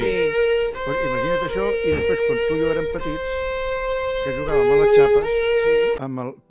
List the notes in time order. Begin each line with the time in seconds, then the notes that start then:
0.00 A#4
0.74 C5
1.48 A#4
2.99 C5
4.48 G#4
5.22 A#4